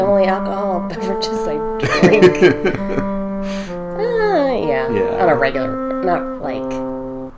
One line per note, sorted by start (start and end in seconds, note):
0.00 0.91 G3
0.94 1.84 A3
1.84 2.75 D3
2.76 3.65 G3
3.65 4.56 F3
4.60 5.50 A#3
5.50 6.40 C4
6.40 7.30 C3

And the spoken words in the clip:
only alcohol beverages I drink. uh, yeah. Yeah. On a regular, not like.